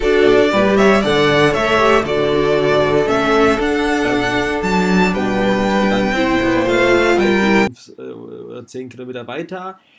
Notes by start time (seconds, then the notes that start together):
0.00 D4 F#4 A4 D5
0.52 G3 G4 B4
0.76 C#5 E5
1.01 D3 A4 D5 F#5
1.51 A3 C#5 E5
1.78 G4
2.04 D3 F#4 A4 D5
3.06 A3 C#4 E5
3.59 D4 F#5
4.62 F#3 A5
5.12 G3 B4 G5
6.12 C4 E4 C5
6.42 B3
6.65 A3 F4 F5
7.17 G3 A#4 G5
7.43 E4